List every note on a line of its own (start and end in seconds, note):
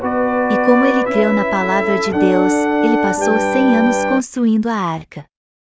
0.00 1.06 B3
0.00 1.05 F#4
0.00 1.58 B4
0.00 1.06 D5
1.05 2.11 C#4
1.05 2.11 E4
1.05 2.11 E5
1.59 3.17 A4
2.11 3.16 D4
2.11 4.20 D4
2.11 3.17 F#5
3.16 4.20 G3
3.16 4.20 B4
3.16 4.20 G5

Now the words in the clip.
E como ele creu na palavra de Deus, ele passou cem anos construindo a arca.